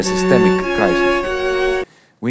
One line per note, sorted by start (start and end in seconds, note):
0.00 0.61 F#3
0.00 0.63 F#4
0.00 1.84 C#5
0.00 0.62 A5
0.61 1.23 C#4
0.61 1.24 F4
0.61 1.22 G#5
1.22 1.84 A#3
1.22 1.84 F#4
1.22 1.83 F#5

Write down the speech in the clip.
a systemic crisis, We